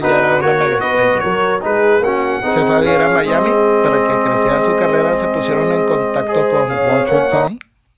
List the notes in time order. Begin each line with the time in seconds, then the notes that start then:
0.01 B3 D#4 F#4 B4
0.41 A#3 F#4 C#5
0.80 B3 B4 D#5
1.19 F#3 A#4 C#5
1.60 G#3 D#4 G#4 B4
2.00 A#3 C#4 F#4 F#5
2.42 C4 D#4 G#4
2.84 C#4 F5
3.22 G#3 C4 D#5
6.27 G#4 C5
6.68 C#4 C#5 F5
6.88 C4
7.05 A#3 C#4 F#5
7.31 D#4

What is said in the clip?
ya era una mega estrella, güey. Se fue a vivir a Miami para que creciera su carrera. Se pusieron en contacto con Walter Kong,